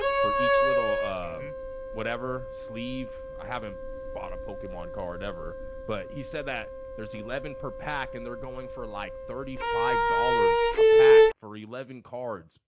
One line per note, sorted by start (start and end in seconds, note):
0.00 1.13 C#5
1.13 9.60 C5
9.60 10.73 A#4
10.76 11.32 A4